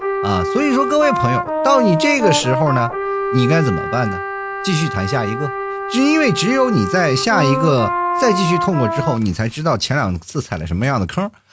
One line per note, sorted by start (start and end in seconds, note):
0.00 0.97 G4
1.00 1.46 F4
1.46 2.18 D#4
2.18 2.42 D4
2.43 2.65 D#4
2.65 2.90 F4
2.91 7.27 G4
7.28 7.76 C4
7.77 8.71 F4
8.71 9.19 E4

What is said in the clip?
啊！所以说，各位朋友，到你这个时候呢，你该怎么办呢？继续谈下一个，只因为只有你在下一个再继续痛过之后，你才知道前两次踩了什么样的坑。